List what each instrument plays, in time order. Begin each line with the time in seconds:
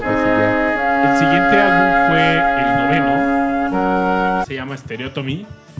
0.00 bassoon C4, clarinet D#4, oboe G#4, flute D#5
0.73 bassoon C#4, clarinet C#4, flute F5
2.96 bassoon C#3
3.71 bassoon F#3, oboe A#4, flute F#5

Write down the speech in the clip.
Pues sí, ya. El siguiente álbum fue el noveno. Se llama Stereotomy.